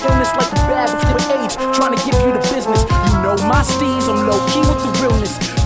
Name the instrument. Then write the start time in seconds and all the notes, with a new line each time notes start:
trombone
0.00 E4
0.51 D4
1.56 C4
2.10 B3
2.63 A3
2.88 F4
3.12 E4
3.39 D4
3.65 C4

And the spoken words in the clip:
illness like a bad with age. Trying to give you the business. You know my steez, I'm low key with the realness.